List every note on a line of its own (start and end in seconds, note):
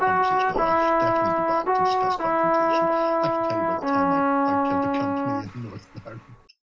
0.00 0.55 F#4
0.57 1.66 E4
1.66 2.19 F#4
2.19 3.81 E4
3.81 5.45 C#4